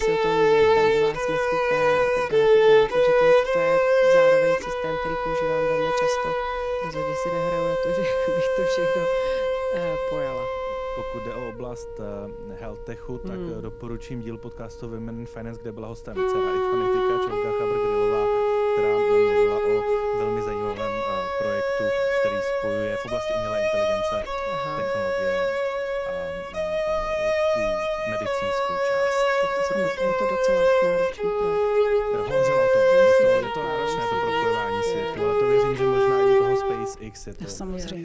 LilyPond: \new Staff \with { instrumentName = "violin" } { \time 4/4 \tempo 4 = 52 a'4 b'4 a'8 b'8 c''4 | b'2 c''2~ | c''2 ais'2~ | ais'2 fis'4 gis'4~ |
gis'2 cis''2 | dis''4 cis''2 dis''4~ | dis''8 cis''4. c''4 gis'4 | c''4 ais'4. gis'8 g'4 | }